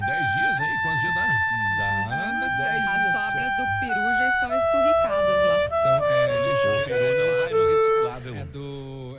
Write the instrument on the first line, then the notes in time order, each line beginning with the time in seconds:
clarinet
0.00 G5
0.58 A5
2.09 G5
3.88 F#5
4.48 E5
5.08 D5
5.69 E5
5.99 D5
6.27 C#5
6.88 B4
7.50 A4